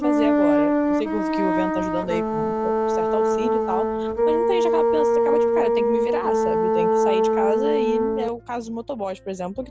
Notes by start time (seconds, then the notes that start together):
0.00 D4
1.03 D#4
2.08 A3
4.15 A#3
6.22 A3